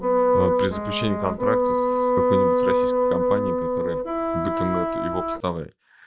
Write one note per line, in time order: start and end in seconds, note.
0.00 0.67 B3
0.69 1.37 G#3
1.37 4.04 B3
4.04 5.39 E4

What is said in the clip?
а, при заключении контракта с какой-нибудь российской компанией, которая будет им его поставлять.